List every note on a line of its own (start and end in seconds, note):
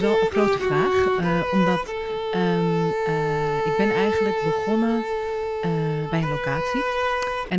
0.00 0.31 A4
0.32 0.59 G4
0.59 1.22 F#4
1.23 1.85 B4
1.86 6.21 A4
6.21 7.46 B4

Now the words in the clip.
wel een grote vraag. Uh, omdat um, uh, ik ben eigenlijk begonnen uh, bij een locatie. En